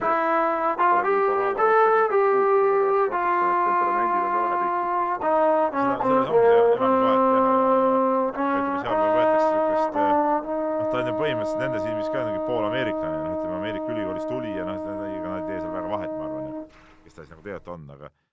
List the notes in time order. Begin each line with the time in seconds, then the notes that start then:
0.00 E4
0.78 F4
1.03 G4
1.58 A4
2.10 G4
3.11 F4
5.22 D#4
5.72 C#4
6.01 C4
6.28 A#3
6.77 C4
8.34 C#4
8.89 D#4
9.92 D4
10.43 D#4